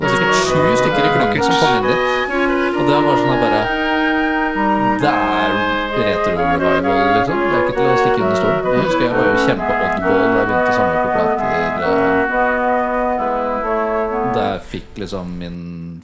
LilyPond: <<
  \new Staff \with { instrumentName = "flute" } { \time 4/4 \tempo 4 = 132 cis''4 dis''4 f''4 fis''4 | gis''2 ais''4~ ais''16 gis''8. | g''2 ais''4 gis''4~ | gis''4 dis''4 f''8 dis''8 f''4 |
cis''4 fis''4 e''4 dis''8 cis''8 | b'4 e''2 dis''4~ | dis''4 e''2 dis''4~ | dis''4 b'4 cis''2 | }
  \new Staff \with { instrumentName = "oboe" } { \time 4/4 ais'4 b'2 ais'4 | dis''4 cis''8 b'8 ais'2~ | ais'2. c''4~ | c''2 cis''8 c''8 cis''4 |
gis'4 cis''4 ais'4 b'4 | fis'4 gis'4 fis'2~ | fis'4 gis'4 fis'2~ | fis'4 e'2. | }
  \new Staff \with { instrumentName = "clarinet" } { \time 4/4 fis'2 gis'4 cis'8 fis'8~ | fis'4 f'2. | dis'1~ | dis'4 gis'4. fis'8 gis'4 |
f'4 fis'2~ fis'8 e'8 | dis'8 cis'8 b4 cis'4 b4~ | b2 cis'4 b4~ | b2 a4 b4 | }
  \new Staff \with { instrumentName = "bassoon" } { \time 4/4 fis4 b4 gis4 ais4 | b4 cis'4 d'2 | dis'2 g4 gis4~ | gis2 cis'2~ |
cis'8 b8 ais4 fis4 b4 | a4 gis4 ais4 b4~ | b8 a8 gis4 ais4 b4~ | b4 gis4 a2 | }
>>